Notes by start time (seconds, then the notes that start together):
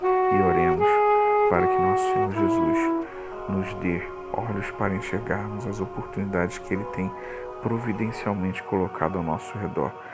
0.01 F#4
0.76 G#4
1.52 F#4
2.31 E4
3.04 F#4